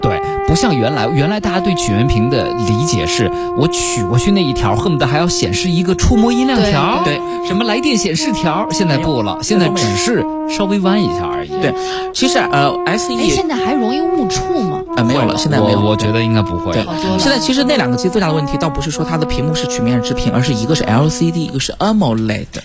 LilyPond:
\new Staff \with { instrumentName = "saxophone" } { \time 4/4 \tempo 4 = 89 g'2 f'2~ | f'1~ | f'4 g'4 f'2 | dis'2 f'4 dis'4 |
f'4 fis'4 f'2 | fis'2 e'8 dis'8 e'4~ | e'4 dis'4 b4 cis'4 | b1 | }